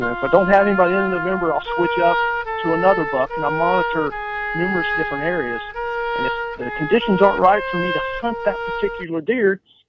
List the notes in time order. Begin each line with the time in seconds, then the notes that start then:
0.00 F4
1.65 A#4
2.45 A4
3.29 A#4
4.10 G#4
5.74 A#4
6.60 G#4
6.99 A#4
7.42 C5
8.22 A#4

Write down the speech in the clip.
then, if I don't have him by the end of November, I'll switch up to another buck, and I monitor numerous different areas. And if the conditions aren't right for me to hunt that particular deer,